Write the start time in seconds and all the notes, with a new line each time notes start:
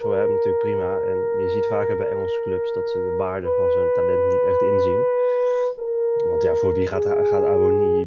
0.00 A#4
3.43 B4
5.77 A#4
6.92 G#4